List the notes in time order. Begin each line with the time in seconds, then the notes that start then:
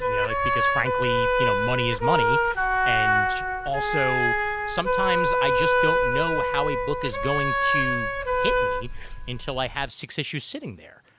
0.00 B4
0.28 C#5
0.83 B4
2.00 A#4
2.55 F#4
3.72 G#4
4.84 B4
7.12 C#5
8.25 B4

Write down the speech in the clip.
You know, like, because frankly, you know, money is money, and also sometimes I just don't know how a book is going to hit me until I have six issues sitting there